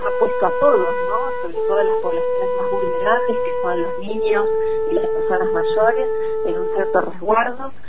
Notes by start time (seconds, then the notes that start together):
0.00 B4
1.53 A4
2.02 B4
4.07 A4